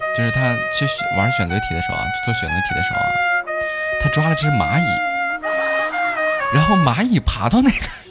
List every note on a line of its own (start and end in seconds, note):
0.00 0.97 D#5
0.97 1.46 F5
1.49 2.47 F#5
2.47 2.69 G#5
2.69 2.93 F#5
2.93 3.42 F5
3.46 4.42 D#5
4.42 5.40 F5
5.42 5.91 D#5
5.92 6.16 F5
6.16 6.40 D#5
6.40 6.87 C#5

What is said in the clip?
就是他去玩选择题的时候啊，去做选择题的时候啊，他抓了只蚂蚁，然后蚂蚁爬到那个